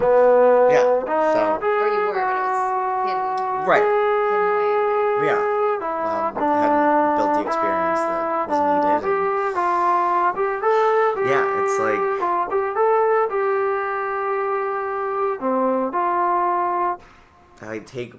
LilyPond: \new Staff \with { instrumentName = "trombone" } { \time 4/4 \tempo 4 = 113 b2 dis'4 gis'4 | fis'2. gis'4~ | gis'2. e'4 | d'2 e'2 |
d'4 g'4 f'4. g'8 | a'4 g'2 f'8 g'8 | a'4 g'2.~ | g'4 c'4 f'2 | }